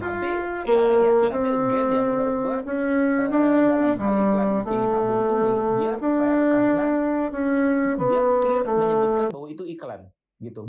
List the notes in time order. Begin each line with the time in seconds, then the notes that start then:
0.00 F4
0.66 A#3
1.30 C4
2.65 C#4
3.30 D4
3.98 G3
4.64 A3
6.00 D4
7.31 C#4
7.98 B3
8.65 A3